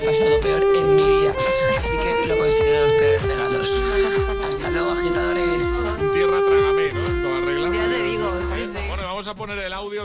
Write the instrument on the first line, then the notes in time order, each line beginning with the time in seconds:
violin
0.00 A4
0.42 G4
1.33 C5
1.82 A#4
2.28 A4
3.21 G4
4.62 F4
5.98 G4
6.91 F4